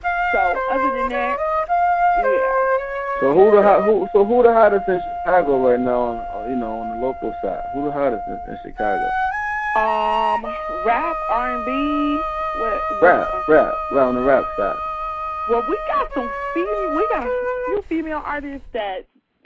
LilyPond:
\new Staff \with { instrumentName = "flute" } { \time 4/4 \tempo 4 = 108 f''4 c''4 cis''8 dis''8 f''4 | c''4 cis''4 dis''4 f''4~ | f''1~ | f''2.~ f''8. fis''16~ |
fis''8. gis''4 ais''4 dis''4~ dis''16~ | dis''1~ | dis''1~ | dis''4 cis''4 dis''4 b'4 | }